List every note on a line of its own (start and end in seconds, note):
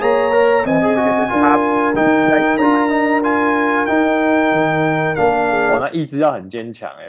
0.00 0.64 A#3
0.00 0.31 G#4
0.00 0.65 C#5
0.00 0.65 A#5
0.31 0.63 A#4
0.64 0.81 E3
0.64 1.29 C4
0.64 1.29 D#5
0.64 1.95 G#5
0.81 0.96 G#4
0.96 1.28 F#4
1.29 1.96 D4
1.29 1.93 F4
1.29 5.49 A#4
1.95 2.60 D#4
1.95 2.58 D#4
1.95 2.57 G5
2.57 3.87 D4
2.57 2.89 F4
2.57 3.21 A#5
2.89 3.21 D#4
3.23 3.87 F4
3.23 3.86 G#5
3.86 5.16 D#4
3.86 4.51 D#4
3.86 5.15 G5
4.51 5.16 D#3
5.15 5.81 A#3
5.15 5.80 D4
5.15 5.79 F5
5.49 5.81 G#4